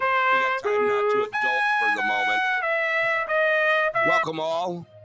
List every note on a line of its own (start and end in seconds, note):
0.00 0.63 C5
0.65 1.30 G#4
1.32 1.97 G#5
1.97 2.61 F#5
2.61 3.27 E5
3.27 3.92 D#5
3.93 4.24 E5